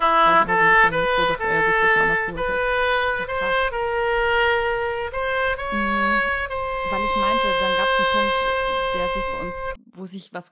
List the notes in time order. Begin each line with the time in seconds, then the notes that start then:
0.00 E4
0.47 A4
0.91 B4
1.39 A4
2.36 B4
3.27 C5
3.71 A#4
5.12 C5
5.57 C#5
6.49 C5